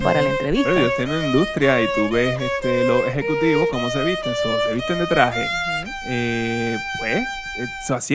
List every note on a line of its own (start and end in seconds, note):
0.00 0.50 C5
0.54 1.05 C#5
1.05 1.58 D#5
1.61 2.11 C#5
2.11 2.37 D#5
2.39 2.61 C#5
2.61 3.14 C5
3.20 3.72 A#4
3.72 4.23 D#5
4.23 4.76 D5
4.78 5.31 D#5
5.31 5.84 F5
5.85 7.95 G5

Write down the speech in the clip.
para la entrevista. Pero yo estoy en la industria y tú ves este, los ejecutivos cómo se visten, se visten de traje. Eh, pues así